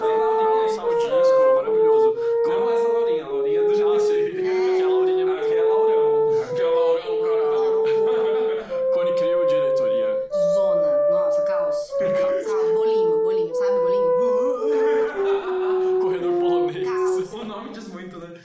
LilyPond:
\new Staff \with { instrumentName = "horn" } { \time 4/4 \tempo 4 = 111 a'4. ais'8 c''4 a'4 | ais'2 gis'2 | fis'2 a'2 | b'4 a'2. |
c''2. d''4~ | d''2 cis''4 a'4~ | a'4 b'2 a'4 | g'8 fis'4. f'4 fis'4 | }